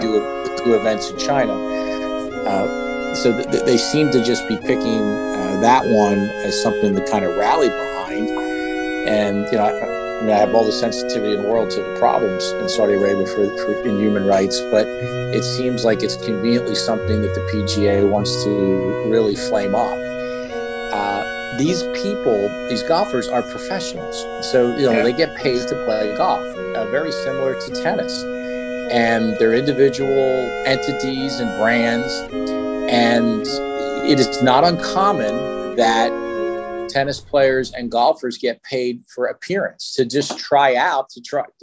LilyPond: <<
  \new Staff \with { instrumentName = "violin" } { \time 4/4 \tempo 4 = 52 cis''4 dis''4 f''4 fis''4 | gis''2 e''4 fis''4 | e''4 dis''4 cis''2 | dis''4.~ dis''16 cis''2 b'16~ |
b'8. dis''4 fis''4 dis''4~ dis''16~ | dis''8. fis''4~ fis''16 dis''4 cis''4 | dis''2 f''4 fis''4 | dis''4 f''4 dis''4 cis''4 | }
  \new Staff \with { instrumentName = "clarinet" } { \time 4/4 gis'2. ais'4 | gis'4 c''4 cis''4 b'4~ | b'8 cis''4 b'8 ais'4 cis''4~ | cis''8 b'4. ais'4.~ ais'16 fis'16~ |
fis'8. b'4 cis''4 b'4~ b'16~ | b'8. cis''4~ cis''16 b'4 ais'4 | b'2. ais'4 | gis'2~ gis'8 fis'8 f'4 | }
  \new Staff \with { instrumentName = "horn" } { \time 4/4 f'4 dis'4 cis'2 | dis'4 gis'2 fis'4 | gis'8 fis'2.~ fis'8~ | fis'2.~ fis'16 e'8 dis'16~ |
dis'8. fis'2.~ fis'16~ | fis'1~ | fis'2 gis'4 cis'4 | dis'4 cis'4 c'4 cis'8 f'8 | }
  \new Staff \with { instrumentName = "tuba" } { \time 4/4 cis'4 c'4 b4 ais4 | c'4 gis4 cis'4 dis'4 | gis8 ais8 b4 fis4 ais4 | b4 b,8. fis4 fis,4 b,16~ |
b,8. b4 ais4 b4~ b16~ | b8. ais4~ ais16 b4 fis4 | b4 ais4 gis4 ais4 | c'4 cis'4 gis4 ais8 gis8 | }
>>